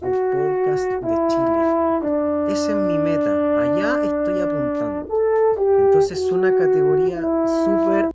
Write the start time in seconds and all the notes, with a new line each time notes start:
0.01 F#4
1.03 E4
2.02 D4
5.08 A4
5.57 G4
6.12 F#4
7.13 E4